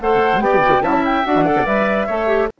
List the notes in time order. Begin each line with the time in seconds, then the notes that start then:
0.00 A3 A4 C5 F#5
0.39 B3 G4 D5 G5
0.62 F#4
0.81 C#4 E4 E5 A5
1.05 G5
1.24 D4 F#4 F#5
1.44 A4 D5
1.65 G3 B4 E5
2.06 A3 A4 C#5
2.27 G4